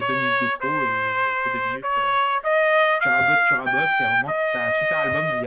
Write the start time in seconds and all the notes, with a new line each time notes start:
0.00 C#5
0.60 C5
1.82 C#5
2.43 D#5
3.00 F5
3.65 G5
4.27 D#5